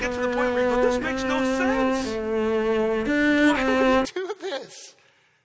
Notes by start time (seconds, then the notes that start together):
0.00 B3
1.03 C4
2.04 A3
3.06 D4
3.55 C4